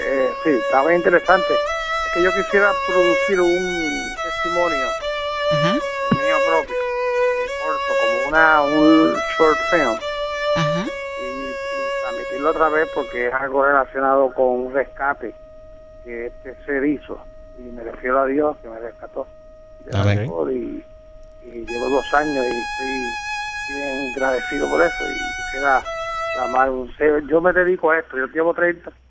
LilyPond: \new Staff \with { instrumentName = "violin" } { \time 4/4 \tempo 4 = 72 cis''4. d''8 e''4 cis''4 | fis''4 e''4 d''4 cis''4 | b'4 cis''4 d''4 e''4 | d''4 cis''2. |
dis''1~ | dis''1~ | dis''2 gis''2~ | gis''4 fis''2 e''4 | }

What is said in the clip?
Eh, sí, estaba interesante. Es que yo quisiera producir un testimonio, Ajá, el mío propio, eh, corto, como una un short film, ajá. y, y transmitirlo otra vez porque es algo relacionado con un rescate que este ser hizo. Y me refiero a Dios que me rescató. y, y llevo dos años y estoy bien agradecido por eso y quisiera clamar un ser. Yo me dedico a esto, yo llevo 30